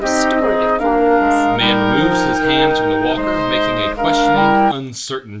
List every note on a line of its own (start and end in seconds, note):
0.00 0.80 C4
0.00 0.39 D#4
0.00 0.41 G4
0.00 0.79 D#5
0.39 0.79 D#4
0.39 0.78 G#4
0.78 1.19 A#3
0.78 1.57 D4
0.78 3.16 A#4
0.78 1.58 F5
1.19 1.59 G#3
1.57 1.97 G3
1.57 3.94 D#4
1.57 3.15 G5
1.97 2.36 F3
2.40 3.16 D#3
3.15 4.32 G#3
3.15 3.95 C5
3.15 3.94 D#5
3.96 4.37 D4
3.96 4.72 A#4
3.96 4.35 F5
4.32 4.71 G3
4.32 4.72 E4
4.32 4.72 G5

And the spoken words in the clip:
restorative qualities. The man removes his hands from the walker, making a questioning, uncertain